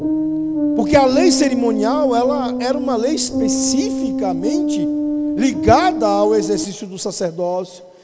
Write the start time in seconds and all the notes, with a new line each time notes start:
0.00 D#4
0.53 D4
1.10 C4
2.17 B3
3.31 C4
4.40 D4
5.52 D#4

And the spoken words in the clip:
Porque a lei cerimonial, ela era uma lei especificamente ligada ao exercício do sacerdócio,